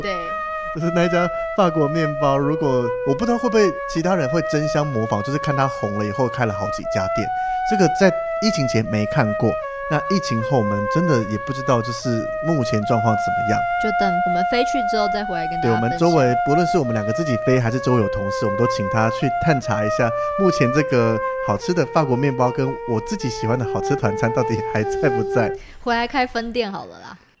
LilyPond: \new Staff \with { instrumentName = "flute" } { \time 4/4 \tempo 4 = 75 dis''4 e''4 dis''4 b'4 | cis''4 dis''4 cis''2 | dis''8 e''8 fis''4 e''4 dis''4 | cis''4 c''4 cis''4 dis''4 |
f''2. fis''4 | f''4 dis''4 cis''8 c''4. | f''8 dis''8 d''4 c''4 ais'4~ | ais'4 a'8 g'8 a'4 g'4 | }